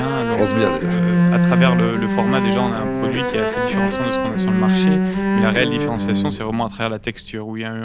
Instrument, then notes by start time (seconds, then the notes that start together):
cello
0.00 A#3
0.39 C4
0.81 F3
1.92 G3
2.73 C3
3.16 B3
3.33 A3
3.53 B3
3.71 G3
3.91 C4
4.33 F#3
5.13 G3
5.58 D3
5.94 G2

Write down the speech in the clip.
Hein, donc, bien déjà. Euh, à travers le, format, déjà, on a un produit qui est assez différenciant de ce qu'on a sur le marché. Mais la réelle différenciation, c'est vraiment à travers la texture, où il y a eu